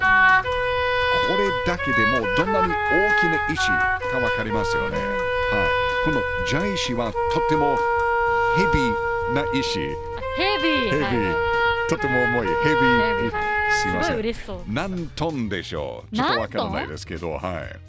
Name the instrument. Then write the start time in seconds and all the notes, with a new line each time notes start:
oboe
0.00 F#4
0.43 B4
1.77 C#5
2.22 B4
2.45 A4
2.68 G#4
3.55 F#4
4.00 B4
4.48 A#4
4.92 B4
7.13 A#4
10.20 C5
11.12 A#4
11.98 G#4
12.43 A#4
13.32 G#4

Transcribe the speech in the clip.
あこれだけでもどんなに大きな石かわかりますよね。はい。この蛇石はとてもヘビーな石。ヘビーヘビー。はいはいはいとても重いヘビー。ヘビーはいすいません。何トンでしょうちょっとわからないですけど、は